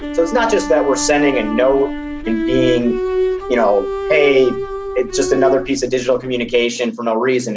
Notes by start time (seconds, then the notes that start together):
0.00 D4
2.24 E4
2.82 F#4
3.40 G4
5.08 F#4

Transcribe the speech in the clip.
So it's not just that we're sending a note and being, you know, hey, it's just another piece of digital communication for no reason.